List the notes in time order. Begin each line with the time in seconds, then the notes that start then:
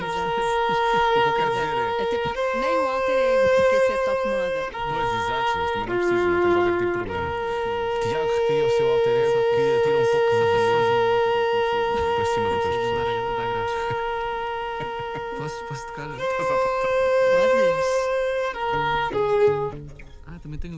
0.00 A#4
2.35 C5
4.73 A#4
5.87 F4
7.07 A#4
16.18 C5
18.53 A#4
19.12 G#4